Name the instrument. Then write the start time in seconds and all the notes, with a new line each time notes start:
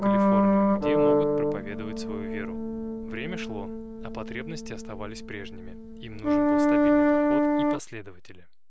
bassoon
0.00 G3
0.80 D3
1.55 A3
6.22 D4